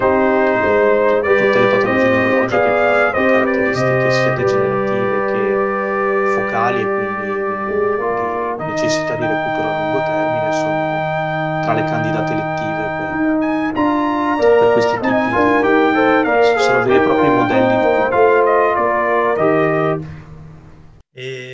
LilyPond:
<<
  \new Staff \with { instrumentName = "trumpet" } { \time 4/4 \tempo 4 = 96 c''2 d''4 dis''4 | f''4 dis''8 d''8 dis''4 d''4~ | d''1~ | d''4.~ d''16 dis''4 g''4~ g''16~ |
g''1~ | g''4. gis''8 ais''2 | gis''4 g''4 f''4 g''4~ | g''4 f''8 dis''8 d''4 dis''4 | }
  \new Staff \with { instrumentName = "horn" } { \time 4/4 g'4 c''4 b'4 c''4 | d''4 c''8 b'8 c''4 b'4~ | b'2~ b'8. ais'4~ ais'16~ | ais'1~ |
ais'1~ | ais'2. d''4 | dis''8 ais'4 c''8 d''8 c''8 ais'4 | c''2 ais'2 | }
  \new Staff \with { instrumentName = "trombone" } { \time 4/4 dis'2 g'2 | gis'4 g'2.~ | g'1~ | g'8. f'4 dis'2~ dis'16~ |
dis'1~ | dis'2 f'4 ais'4 | dis'8 f'8 g'8 a'8 ais'8 gis'8 g'8 f'8 | dis'4 f'2 g'4 | }
  \new Staff \with { instrumentName = "tuba" } { \time 4/4 c'4 gis4 g4 c'4 | b4 c'4 c4 g4~ | g1~ | g16 gis8 ais4 dis2~ dis16~ |
dis1~ | dis4 dis'4 d'4 ais4 | c'8 d'8 dis'4 ais4 dis'8 d'8 | c'8 ais8 a4 ais4 dis4 | }
>>